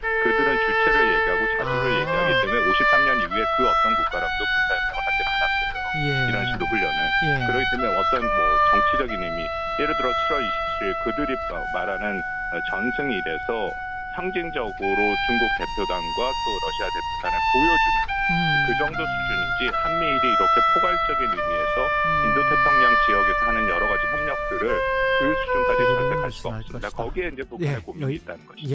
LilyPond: \new Staff \with { instrumentName = "oboe" } { \time 4/4 \tempo 4 = 73 a'2 b'8 c''8 d''4 | e''4 fis''4 g''4 fis''4 | g''4 fis''8 e''8 d''4 e''4~ | e''2 fis''2~ |
fis''2 g''4 ais''4~ | ais''4 a''4 g''4 f''4 | e''2 d''2~ | d''2 c''4 b'4 | }